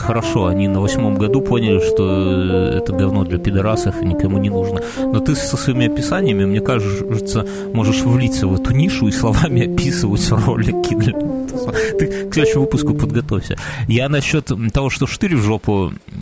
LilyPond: \new Staff \with { instrumentName = "tuba" } { \time 4/4 \tempo 4 = 146 f'8 e'8 d'4 c'4 g4 | a4 d'8 c'8 ais4 c'4 | f4 f'8 e'8 d'8 c'8 ais4 | c'4 cis'4 d'4 g4~ |
g2. c'4~ | c'2. f4~ | f2 f'8 e'8 d'8 c'8 | b8 a8 g4 a4 d4 | }